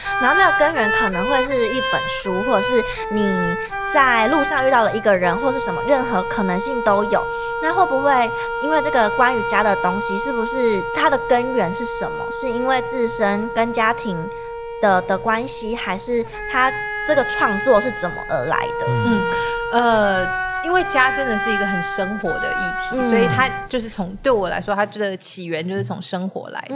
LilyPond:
\new Staff \with { instrumentName = "oboe" } { \time 4/4 \tempo 4 = 81 g'4 a'8 b'8 c''4 b'4 | a'4 g'2 ais'4~ | ais'1~ | ais'1~ |
ais'1~ | ais'2 gis'2~ | gis'4 ais'2 fis'4 | g'2 fis'4 g'4 | }